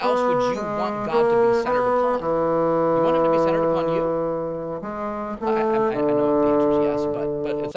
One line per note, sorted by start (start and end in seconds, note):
0.01 0.54 B3
0.54 1.09 G#3
1.10 1.64 A#3
1.64 2.19 B3
2.19 4.81 E3
4.81 5.36 G#3
5.41 5.92 A3
5.92 7.71 D3